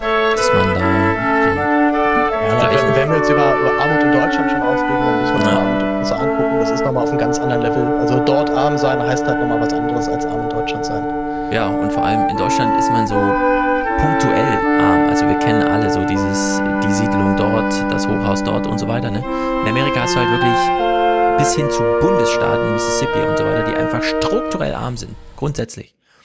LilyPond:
<<
  \new Staff \with { instrumentName = "flute" } { \time 4/4 \tempo 4 = 78 e''2 fis''4 e''4 | d''4 fis''2 e''4~ | e''4 fis''2.~ | fis''2.~ fis''8 g''8 |
a''4 g''2 fis''4~ | fis''4 g''2.~ | g''2 a''8 g''8 f''4 | d''2 dis''2 | }
  \new Staff \with { instrumentName = "oboe" } { \time 4/4 cis''8 b'8 a'4. d''8 cis''4 | a'2 b'2 | a'1~ | a'1~ |
a'4 b'4 a'2~ | a'4 b'2.~ | b'4 c''2. | ais'1 | }
  \new Staff \with { instrumentName = "clarinet" } { \time 4/4 a'4 e'8 cis'8 d'8 a'4 g'8 | fis'4 d'2. | cis'4 d'2.~ | d'1 |
e'4 d'4 e'4 d'4~ | d'1~ | d'4 e'4 f'2~ | f'2 dis'2 | }
  \new Staff \with { instrumentName = "bassoon" } { \time 4/4 a8 b8 cis'8 a8 d'4 a4 | d4 d'8 cis'8 b8 a8 g4 | a4 d2.~ | d2. d'4 |
cis'4 b4 cis'4 d'4 | d4 g2.~ | g4 c'4 f4 a4 | ais4 ais,4 dis2 | }
>>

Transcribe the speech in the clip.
dass man da, also ja, dann, wenn wir uns über, über, Armut in Deutschland schon aufregen, dann müssen wir uns ja. mal Armut in den USA angucken. Das ist nochmal auf einem ganz anderen Level. Also dort arm sein heißt halt nochmal was anderes als arm in Deutschland sein. Ja, und vor allem in Deutschland ist man so punktuell arm. Also wir kennen alle so dieses, die Siedlung dort, das Hochhaus dort und so weiter, ne? In Amerika hast du halt wirklich bis hin zu Bundesstaaten, Mississippi und so weiter, die einfach strukturell arm sind, grundsätzlich.